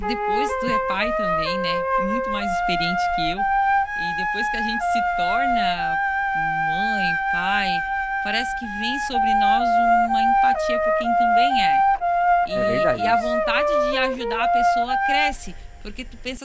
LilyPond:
\new Staff \with { instrumentName = "flute" } { \time 4/4 \tempo 4 = 125 gis'4 c''4 dis''4 c''4~ | c''4 f''2 g''4 | gis''2 f''2 | g''1~ |
g''2 gis''4 g''4 | f''4 g''4 dis''4 f''4 | g''4 f''4 dis''4 f''8 dis''8 | d''4 c''8 ais'8 f''4 g''4 | }